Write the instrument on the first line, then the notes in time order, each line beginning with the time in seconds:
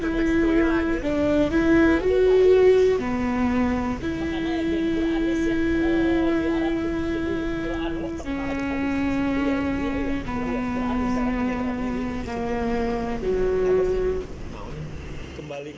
viola
0.00 E4
1.02 D4
1.50 E4
2.00 F#4
2.99 B3
4.02 E4
8.24 C#4
10.25 B3
12.25 A#3
13.22 F#3